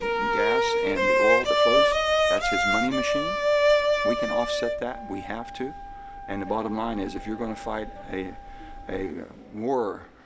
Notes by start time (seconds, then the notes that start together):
0.00 A#4
0.95 C5
1.45 D5
1.92 D#5
2.40 F5
2.91 D5
4.80 G5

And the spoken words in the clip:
gas and the oil that flows. That's his money machine. We can offset that, we have to. And the bottom line is if you're going to fight a, a war